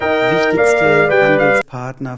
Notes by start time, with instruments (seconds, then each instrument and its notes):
0.00 tuba D#4, trombone A#4, horn D#5, trumpet G5
0.56 tuba A#3, horn D5, trumpet F5
0.83 tuba G#3
1.08 tuba G3, trombone B4, trumpet G5
1.38 trumpet F5